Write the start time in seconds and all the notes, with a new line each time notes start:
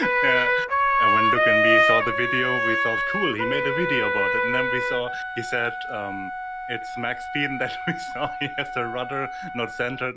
0.01 B4
0.69 C#5
1.34 D#5
2.00 C#5
3.38 B4
5.03 F#5